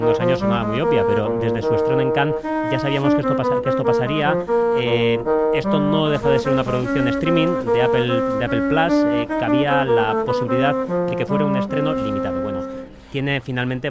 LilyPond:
\new Staff \with { instrumentName = "bassoon" } { \time 4/4 \tempo 4 = 149 dis8 f8 g8 gis8 ais4 ais,4 | dis2 dis'4. d'8 | c'8 b8 c'8 ais8 gis8 f8 ais4 | ais,4 dis4 g4 gis8 ais8 |
c'8 gis8 cis'4 c'4 ais4 | c'4 cis'4 d'4 dis'8 d'8 | c'8 ais8 a8 b8 c'4 f4 | g4 c'2. | }